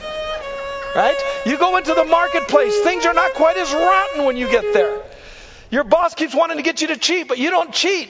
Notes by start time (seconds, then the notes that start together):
0.00 D#5
0.41 C#5
1.85 C5
2.07 C#5
2.50 G#4
2.93 A#4
3.13 C5
3.34 C#5
4.41 C5
4.60 G#4